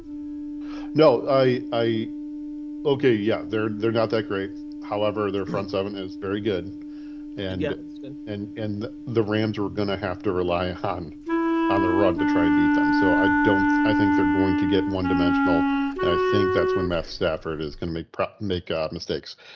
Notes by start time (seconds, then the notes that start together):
0.00 D4
11.26 E4
12.15 D4
15.00 C#4
15.95 F#4